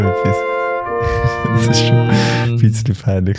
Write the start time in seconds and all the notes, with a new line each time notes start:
0.00 A3 F4 C5 F5
0.84 A#3 A#4 D5
1.65 D#3 D#4 G5
2.07 D4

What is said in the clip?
etwas. das ist schon ein Mm, bisschen peinlich.